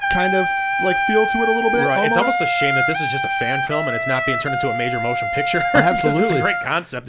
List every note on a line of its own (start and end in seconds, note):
0.00 2.21 G5
2.21 2.94 F5
2.94 3.68 G5
3.70 4.44 E5
4.45 6.65 F5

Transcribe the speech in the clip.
kind of like feel to it a little bit. Right. It's almost a shame that this is just a fan film and it's not being turned into a major motion picture. It's Absolutely. a great concept.